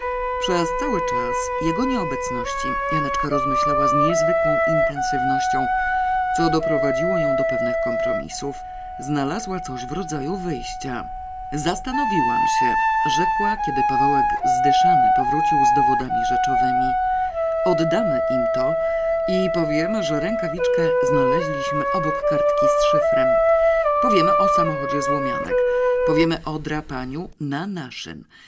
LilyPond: \new Staff \with { instrumentName = "flute" } { \time 4/4 \tempo 4 = 73 b'2. cis''4 | d''4 e''4 fis''2 | e''2 fis''2~ | fis''2~ fis''8 a''4.~ |
a''8 gis''4 fis''4 gis''4 fis''8~ | fis''4 e''2.~ | e''4 b'4 cis''4 d''4 | e''4 d''4 cis''4 b'4 | }